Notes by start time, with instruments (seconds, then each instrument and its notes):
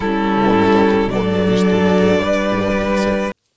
0.00 cello G3, viola C#4, violin E4 A4
1.09 cello F#3, viola D4, violin A4 D5
2.19 cello G3, violin B4